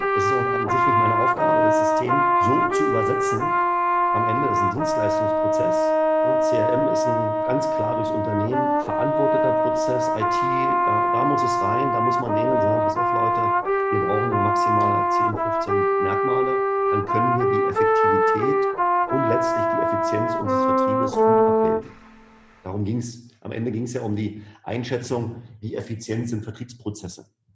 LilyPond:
\new Staff \with { instrumentName = "trombone" } { \time 4/4 \tempo 4 = 88 g'4 f'4 dis'4 f'4 | g'4 f'2 dis'4~ | dis'1~ | dis'8 d'8 dis'2 f'4~ |
f'2 dis'4 f'4 | g'4 f'4. e'8 g'4~ | g'4 f'8 g'8 a'4 g'8 f'8 | e'2 c'4 a4 | }